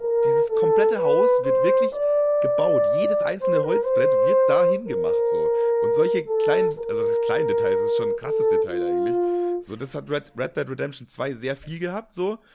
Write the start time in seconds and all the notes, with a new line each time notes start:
0.00 A#4
0.48 A4
0.95 B4
1.43 C5
1.92 D5
3.40 C5
3.63 A#4
3.83 C5
4.86 A#4
6.26 A4
6.77 A#4
8.22 A4
8.67 F4